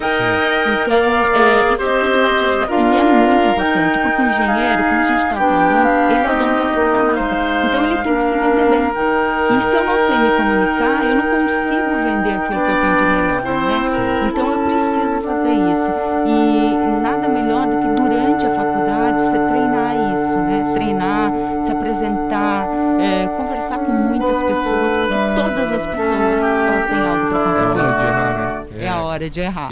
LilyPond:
<<
  \new Staff \with { instrumentName = "flute" } { \time 4/4 \tempo 4 = 67 g''4 f''4 dis''4 f''4 | g''4 f''4 g''8 f''8 dis''4 | f''2 g''2~ | g''1 |
a''4 fis''2.~ | fis''1~ | fis''1 | e''2 d''2 | }
  \new Staff \with { instrumentName = "oboe" } { \time 4/4 dis''4 d''4 c''4 ais'4~ | ais'4 gis'4 g'2 | c''4 ais'2.~ | ais'2 d''4 c''8 ais'8 |
a'1~ | a'1~ | a'2. b'4~ | b'4 a'8 g'4 e'8 fis'4 | }
  \new Staff \with { instrumentName = "clarinet" } { \time 4/4 ais'4. gis'8 g'4 f'4 | dis'2 d'4 dis'4~ | dis'4 d'4 dis'2~ | dis'2 d'4 e'4~ |
e'4 d'2.~ | d'1~ | d'1~ | d'4 cis'4 d'4 a4 | }
  \new Staff \with { instrumentName = "bassoon" } { \time 4/4 dis'4 ais4 c'4 d'4 | dis'2 b4 c'8 ais8 | gis4 ais4 dis2~ | dis4 dis'4 b4 c'4 |
cis'4 d'2 d4~ | d1~ | d4 d'4. cis'8 b8 a8 | g8 e8 a4 d2 | }
>>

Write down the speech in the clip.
Sim. Então é, isso tudo vai te ajudar e é muito importante porque o engenheiro, como a gente estava falando antes, ele é o dono da sua própria marca. Então ele tem que se vender bem. Sim. E se eu não sei me comunicar, eu não consigo vender aquilo que eu tenho de melhor, né? Sim. Então eu preciso fazer isso. E nada melhor do que durante a faculdade você treinar isso, né? Sim. Treinar, se apresentar, é, conversar com muitas pessoas, porque todas as pessoas elas têm algo para contribuir. É a hora de errar, né? É, é a hora de errar.